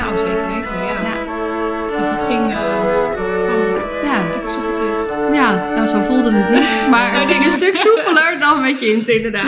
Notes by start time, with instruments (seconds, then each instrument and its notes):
0.00 bassoon A3, cello C#4, viola A4, flute E5
0.64 bassoon G#3, cello B3, viola B4
0.96 cello E4
1.26 bassoon A3, viola A4, flute C#5
1.88 bassoon D3, cello D4, flute F#5
2.20 cello C#4
2.51 bassoon E3, cello B3, viola G#4, flute E5
3.12 bassoon F#3, cello F#4, viola A4, flute D5
3.79 bassoon G#3, cello E4, viola B4
4.41 bassoon A3, viola A4, flute C#5
5.04 bassoon D3, cello D4, flute F#5
5.67 bassoon D4
6.31 bassoon A#3, viola A#4, flute G5
6.59 bassoon A3, viola D5
6.94 bassoon G3, cello G4, flute A#5
7.27 cello F4